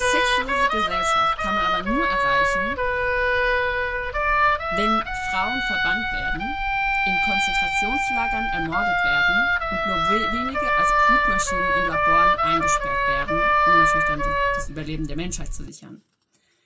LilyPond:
\new Staff \with { instrumentName = "oboe" } { \time 4/4 \tempo 4 = 131 b'4 cis''8 dis''8 e''4 dis''4 | cis''2 b'2~ | b'4 d''4 e''4 fis''4~ | fis''2 g''2~ |
g''2. f''4~ | f''4 e''2 d''4~ | d''4 cis''4 d''4 e''8 d''8 | cis''4 d''2 cis''4 | }